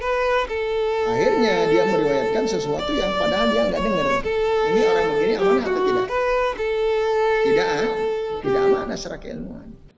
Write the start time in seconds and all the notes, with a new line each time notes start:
0.00 B4
0.48 A4
2.78 D5
3.75 C#5
4.23 A4
5.38 G4
5.65 F#4
6.08 B4
6.57 A4
8.42 G4